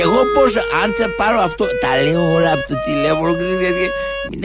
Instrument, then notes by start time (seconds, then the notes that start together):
clarinet
0.00 G#4
0.51 A#4
1.60 B4
2.13 C#5
2.71 D#5
3.22 C#5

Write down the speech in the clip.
εγώ πώς, αν θα πάρω αυτό. Τα λέω όλα από το τηλέφωνο. Γιατί μην